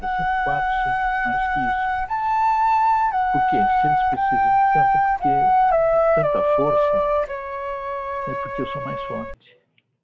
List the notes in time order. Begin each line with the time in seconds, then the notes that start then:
0.00 F#5
2.08 A5
3.11 F#5
4.15 G5
5.20 F#5
5.71 E5
6.23 D5
7.27 C#5